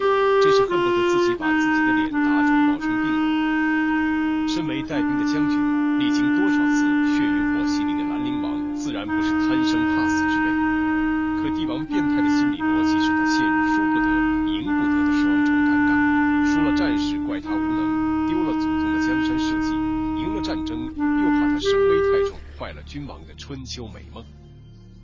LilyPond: \new Staff \with { instrumentName = "clarinet" } { \time 4/4 \tempo 4 = 86 g'4 f'4 dis'4 d'4 | dis'2. d'4~ | d'1~ | d'4 dis'2.~ |
dis'4 d'4 dis'2~ | dis'4 d'2.~ | d'4 dis'2.~ | dis'2 d'4 g'4 | }